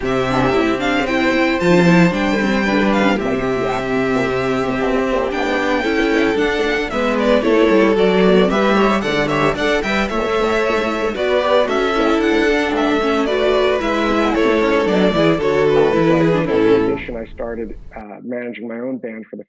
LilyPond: <<
  \new Staff \with { instrumentName = "violin" } { \time 4/4 \tempo 4 = 113 e''4. f''8 g''4 a''4 | g''4. f''8 e''2~ | e''2 g''2 | fis''4 e''8 d''8 cis''4 d''4 |
e''4 fis''8 e''8 fis''8 g''8 e''4~ | e''4 d''4 e''4 fis''4 | e''4 d''4 e''4 cis''4 | d''4 cis''8 b'4. a'4 | }
  \new Staff \with { instrumentName = "violin" } { \time 4/4 g'2 c''2~ | c''4 b'4 g'2~ | g'2. a'4~ | a'4 b'4 a'2 |
b'8 cis''8 d''8 cis''8 d''8 e''8 cis''4~ | cis''4 b'4 a'2~ | a'4 b'2 a'4~ | a'8 gis'8 a'4. gis'8 e'4 | }
  \new Staff \with { instrumentName = "viola" } { \time 4/4 c'8 d'8 e'8 d'8 e'4 f'8 e'8 | d'8 c'8 d'4 c'2~ | c'2 d'4 e'4 | d'4 b4 e'4 fis'4 |
g'4 a'8 g'8 a'8 b'8 a'4~ | a'4 fis'8 g'8 fis'8 e'4 d'8~ | d'8 cis'8 fis'4 e'2 | d'8 e'8 fis'4 e'8. d'16 cis'4 | }
  \new Staff \with { instrumentName = "cello" } { \time 4/4 c4 c'2 f4 | g2 c2~ | c4 c'4 b4 cis'4 | d'4 gis4 a8 g8 fis4 |
g4 d4 d'8 g8 a4~ | a4 b4 cis'4 d'4 | a2 gis4 a8 cis'8 | fis8 e8 d4 e4 a,4 | }
>>